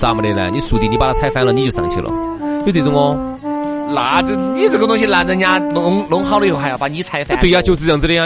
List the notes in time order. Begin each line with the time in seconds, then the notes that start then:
0.00 E4
0.70 A4
1.35 G4
1.70 F4
2.03 E4
2.37 D4
2.71 C4
3.39 D4
4.07 C4
5.42 D4
6.09 C#4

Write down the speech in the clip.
咋没得呢？你树敌，你把它踩翻了，你就上去了，有这种哦。那这你这个东西，那人家弄弄好了以后，还要把你拆翻？对呀，就是这样子的呀。